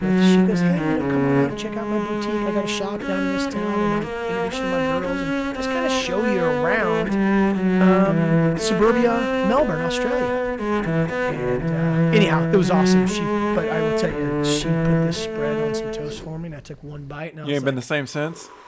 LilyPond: \new Staff \with { instrumentName = "cello" } { \time 4/4 \tempo 4 = 119 fis4 f8 dis8 cis4 gis4~ | gis2 cis'4 gis4 | ais4 c'4 cis'4 c'4 | b4. a8 g4 fis4 |
e4 a8 b8 c'4 b4~ | b4 gis8 e8 b8 b,8 e4~ | e4 fis4 gis4 a4 | d4 e4 a2 | }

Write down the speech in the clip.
with. She goes, "Hey, you know, come on out and check out my boutique. I got a shop down in this town, and I'm introducing my girls and just kind of show you around um, suburbia, Melbourne, Australia." And uh, anyhow, it was awesome. She, but I will tell you, she put this spread on some toast for me, and I took one bite, and I you ain't like, been the same since.